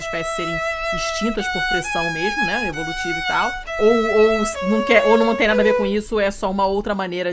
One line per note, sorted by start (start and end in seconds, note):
0.00 1.37 E5
1.38 1.84 F#5
1.84 2.72 G#5
2.72 3.64 F#5
3.66 4.54 E5
4.54 5.46 C#5
5.48 5.94 B4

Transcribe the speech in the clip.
espécies serem extintas por pressão mesmo, né, evolutiva e tal, ou, ou, não, quer, ou não tem nada a ver com isso, é só uma outra maneira